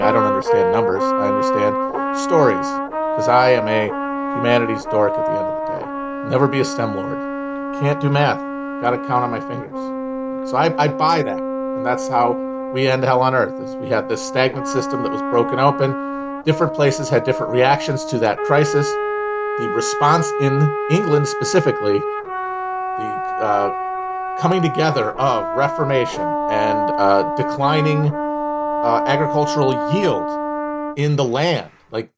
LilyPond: \new Staff \with { instrumentName = "trombone" } { \time 4/4 \tempo 4 = 62 c'8 ais8 c'4 cis'4 dis'4 | cis'4 dis'4 cis'2~ | cis'2 c'2~ | c'2. cis'4~ |
cis'4 dis'2 gis'4~ | gis'2. fis'4~ | fis'2 e'4 d'4~ | d'8 cis'8 d'2. | }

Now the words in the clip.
I don't understand numbers. I understand stories because I am a humanities dork at the end of the day. Never be a STEM lord. Can't do math. Got to count on my fingers. So I, I buy that. And that's how we end hell on earth is we had this stagnant system that was broken open. Different places had different reactions to that crisis. The response in England specifically, the uh, coming together of reformation and uh, declining uh, agricultural yield in the land. Like